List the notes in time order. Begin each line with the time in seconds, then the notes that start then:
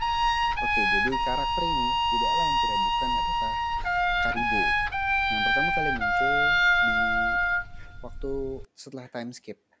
0.00 A#5
0.56 G#5
1.11 A#5
3.84 F5
4.35 G#5
4.91 G5
6.00 F5